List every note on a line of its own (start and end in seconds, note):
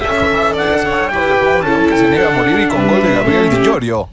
0.00 0.57 C#4
0.00 1.10 A4
0.00 0.54 E5
0.00 0.53 E5
0.53 1.10 D4
0.53 0.80 D5
0.53 1.08 F#5
0.85 1.12 C#5
1.08 1.59 E4
1.08 1.65 G4
1.08 1.61 G5
1.14 1.65 B4
1.59 2.13 C#4
1.59 2.72 A4
1.59 1.88 A5
1.66 2.19 E4
1.90 2.16 G5
2.16 2.72 D4
2.16 3.23 D4
2.16 2.69 F#5
2.69 3.23 G3
2.69 3.24 B4
2.69 3.76 E5
3.23 3.76 A3
3.23 3.76 C#4
3.23 3.51 A4
3.51 3.76 G4